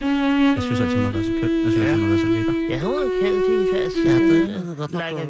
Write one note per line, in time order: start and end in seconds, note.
0.01 0.56 C#4
0.56 1.12 B3
1.13 2.81 E4
2.82 3.94 F#4
3.94 4.47 E4